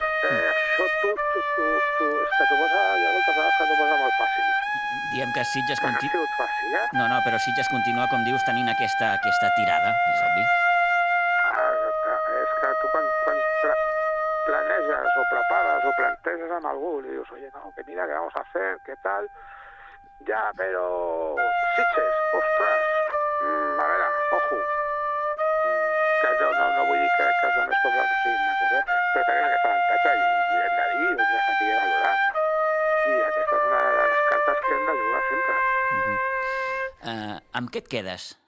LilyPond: \new Staff \with { instrumentName = "trumpet" } { \time 4/4 \tempo 4 = 52 dis''4 d''4 g''2 | gis''2 g''2 | f''2 dis''2~ | dis''4 f''4 g''2~ |
g''2~ g''8 f''8 dis''4 | d''2 dis''4 f''4 | g''4 f''2 g''4 | dis''4 d''4 c''2 | }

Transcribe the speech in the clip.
Eh, això tu, tu, tu, tu, és que t'ho posa, hi ha moltes vegades que t'ho posa molt fàcil. Diem que Sitges... Que no ha sigut fàcil, eh? No, no, però Sitges continua, com dius, tenint aquesta, aquesta tirada, és obvi. Exacte. És que tu quan, quan planeges o prepares o planteges amb algú i dius, oye, no, que mira, que vamos a hacer, que tal... Ja, però Sitges, ostres, mm, a veure, ojo, mm, que no, no, no vull dir que, que els altres pobles no siguin macos, eh? però tenim aquest avantatge i, i hem de dir, hem de saber valorar. I aquesta és una de les cartes que hem de jugar sempre. Uh -huh. uh, amb què et quedes